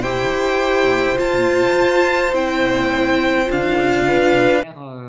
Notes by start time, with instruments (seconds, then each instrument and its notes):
0.00 cello E4, viola G4, violin C5 G5
1.15 viola F4, cello F4, violin A5
2.33 cello C4, viola E4, violin G5
3.45 cello D4, viola F4, violin F5
4.07 violin B4